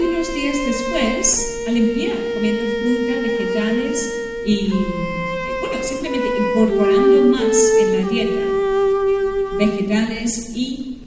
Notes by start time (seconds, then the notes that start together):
0.00 C5
1.36 A#4
4.70 C5
6.04 B4
6.68 G4
7.38 A4
8.02 G4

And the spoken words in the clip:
unos días después a limpiar, comiendo fruta, vegetales y, eh, bueno, simplemente incorporando más en la dieta. vegetales y